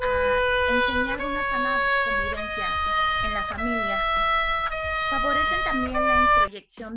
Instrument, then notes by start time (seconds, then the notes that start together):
oboe
0.00 B4
1.19 C#5
2.36 D#5
3.57 E5
4.70 D#5
5.93 D5